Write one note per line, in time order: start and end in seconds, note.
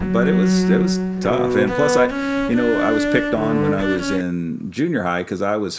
0.00 1.24 F#3
1.26 1.68 B2
1.68 2.10 B3
2.10 2.52 C#4
2.53 3.37 D4
3.37 3.79 D3
3.81 3.99 D4
3.99 4.20 C#4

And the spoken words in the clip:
But it was it was tough. And plus i you know i was picked on when i was in junior high because i was